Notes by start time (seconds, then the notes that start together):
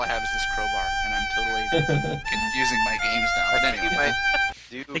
0.00 G5
2.24 A5
2.98 F5
3.76 G5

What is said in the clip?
I have is this crowbar, and I'm totally confusing my games now. But anyway. might the